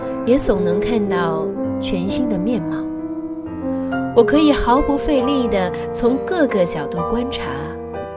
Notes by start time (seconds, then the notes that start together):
0.00 C4
0.51 G#3
1.05 G3
1.54 C4
2.07 D4
2.58 D#4
3.61 C4
4.14 G#3
4.67 A#3